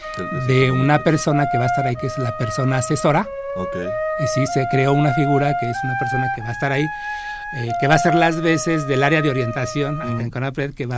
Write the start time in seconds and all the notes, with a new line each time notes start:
0.00 D#5
1.29 F5
1.93 D#5
3.22 C#5
3.83 D#5
4.46 F5
5.72 G5
6.38 G#5
7.66 F5
8.29 D#5